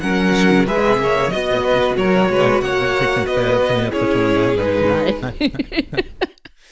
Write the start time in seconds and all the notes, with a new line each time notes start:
0.00 F#3 C#4 A#4 F#5
0.66 G#3 G#4 B4 E5
0.97 A#3 C#5
1.29 B3 F#4 D#5
1.64 B4
1.96 F#3 A#4 C#5
2.29 G#3 B4
2.61 A#3 C#5 F#5
3.25 B3 B4 D#5
3.89 C#4 E4 G#4 C#5
4.56 G#3 D#4 B4